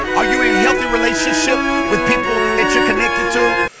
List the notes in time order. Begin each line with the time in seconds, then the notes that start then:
0.00 D#4 F#4 F#5
0.06 B4
0.76 E4 G#5
1.14 D#4
1.46 C#4 C#5
1.86 B3
2.23 A3 F#4 A#5
2.60 D4
2.96 A#3 F4 G#5
3.37 C5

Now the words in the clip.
Are you in healthy relationship with people that you're connected to?